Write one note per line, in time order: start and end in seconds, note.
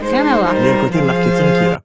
0.00 0.43 G#3
0.00 0.89 D#4
0.00 0.44 C5
0.00 0.91 C5
0.48 0.87 G3
0.48 0.91 A#4
0.87 1.74 F3
0.87 1.75 G#4
0.87 1.75 C5
0.87 1.75 F5